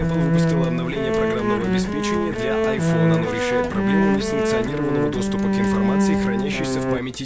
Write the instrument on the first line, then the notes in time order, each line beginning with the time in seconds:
cello
0.00 E3
0.94 A3
1.38 G#3
1.62 F#3
1.86 G#3
2.33 A3
2.78 E3
3.24 B3
3.73 G3
4.19 A3
4.66 D3
5.14 G3
6.52 C3